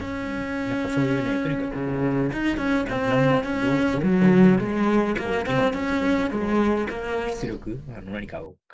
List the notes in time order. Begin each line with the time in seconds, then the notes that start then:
0.00 C#4
1.74 C#3
2.32 D#4
2.57 C#4
2.89 C4
3.43 C#4
4.02 F#3
4.58 G#3
5.18 A#3
5.46 C4
5.73 C#4
6.30 G#3
6.89 A#3